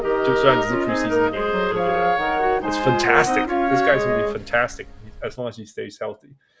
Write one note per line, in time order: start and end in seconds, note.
0.00 0.46 D#3
0.00 0.66 G4
0.00 0.87 A#4
0.00 1.73 D#5
0.46 0.67 D#4
0.68 0.86 C#4
0.68 0.89 F4
0.86 1.08 C4
0.86 1.32 D#4
0.86 1.08 G#4
1.09 1.31 A#3
1.09 1.30 A#4
1.32 1.52 G#3
1.32 2.18 G#4
1.32 1.75 C5
1.52 1.72 F#3
1.72 2.15 F3
1.72 2.61 C#5
1.72 2.17 F5
2.17 2.60 D#3
2.17 2.40 A#4
2.17 2.60 F#5
2.40 2.59 F#4
2.59 3.05 G#3
2.59 2.81 D#4
2.59 3.05 C5
2.59 3.03 G#5
2.83 3.26 F4
3.03 3.25 A#3
3.03 3.25 C#5
3.03 3.46 F#5
3.25 3.46 C4
3.25 3.46 D#4
3.25 3.47 D#5
3.46 3.89 C#4
3.46 3.67 F4
3.46 4.34 C#5
3.46 3.90 F5
3.68 3.89 F#4
3.90 4.35 G#3
3.90 4.36 G#4
3.90 4.33 D#5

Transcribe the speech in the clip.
就虽然只是 preseason game，我都觉得 it's fantastic。This guy is gonna be fantastic as long as he stays healthy。